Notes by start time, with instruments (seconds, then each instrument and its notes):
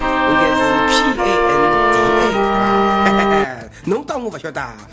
0.00 cello C4, saxophone D#4, oboe G4 C5
0.58 oboe A4
1.13 cello A#3, saxophone F4, oboe A#4 D5
1.72 cello A3
2.29 cello G3, saxophone G4, oboe D#5